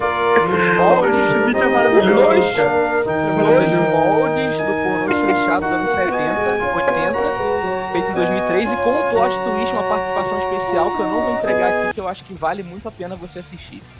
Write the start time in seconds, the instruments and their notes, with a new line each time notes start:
0.00 tuba A#3, trombone F4, horn A#4, trumpet D5
0.49 tuba F3, horn A4, trumpet C5
0.76 trombone D#4
1.01 tuba G3, trombone D4, horn A#4, trumpet A#4
1.26 horn A4
1.52 tuba C4, trombone D#4, horn G4, trumpet D#5
1.80 tuba A#3
2.02 tuba G#3, horn C5, trumpet F5
2.54 tuba A#3, trombone D4, horn A#4
3.05 tuba D#3, trombone D#4, trumpet G5
4.57 tuba D#4, trumpet G#5
5.07 tuba D4, trombone F4, trumpet F5
5.60 tuba D#4, trombone F#4, trumpet F#5
5.83 tuba A#3
6.08 tuba B3, horn D#5, trumpet G#5
6.35 tuba G#3
6.59 tuba C#4, trombone F4, horn C#5
6.88 tuba B3
7.13 tuba A#3, trombone F#4, trumpet A#5
7.36 tuba G#3, horn B4
7.61 tuba F#3, horn C#5
7.90 horn A#4
8.13 tuba B3, horn D#5, trumpet G#5
8.63 tuba C#4, trombone F4, horn C#5
9.14 tuba F#3, trombone F#4, trumpet A#5
10.17 tuba F#4
10.67 tuba F4
10.94 tuba D#4, horn D#5
11.18 tuba C#4
11.44 tuba B3, trombone G#4, trumpet G#5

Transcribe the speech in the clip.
nos moldes... esse vídeo é maravilhoso, nos, cara. É maravilhoso. Nos moldes do pornô chanchado dos anos 70, 80, feito em 2003 e com um plot twist, uma participação especial que eu não vou entregar aqui, que eu acho que vale muito a pena você assistir.